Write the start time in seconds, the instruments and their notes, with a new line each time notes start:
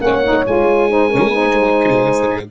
0.00 tuba A#3, saxophone C#4, horn C#5, oboe F#5
0.23 saxophone D#4
0.46 tuba G#3, saxophone F4, oboe G#5
0.88 saxophone D#4, horn C5
1.09 saxophone C#4, horn A#4
1.31 saxophone D#4, horn C5